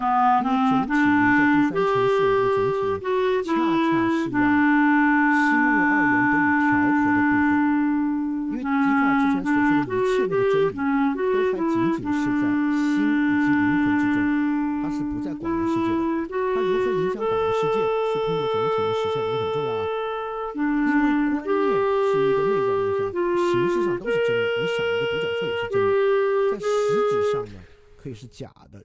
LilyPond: \new Staff \with { instrumentName = "clarinet" } { \time 4/4 \tempo 4 = 70 b8 c'8 d'4 g'4. fis'8 | e'4 d'2.~ | d'2 cis'4 d'8 fis'8 | g'8 cis'8 fis'8 e'8 d'2~ |
d'2 e'4 fis'4 | a'1 | d'4 g'2 f'4 | ais'2 g'4 gis'4 | }